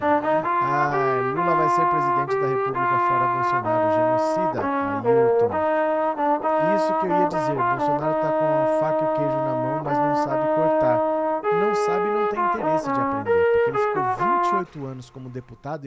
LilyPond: \new Staff \with { instrumentName = "trombone" } { \time 4/4 \tempo 4 = 131 d'8 dis'8 f'4 g'4 f'4~ | f'4 g'4 f'2 | dis'2 cis'4 ais4 | dis'4. d'8 dis'4. d'8 |
dis'8 f'8 d'8 dis'2~ dis'8~ | dis'4. d'4 dis'4.~ | dis'4 gis'2 f'8 dis'8 | cis'4 ais'4 gis'8 fis'8 f'4 | }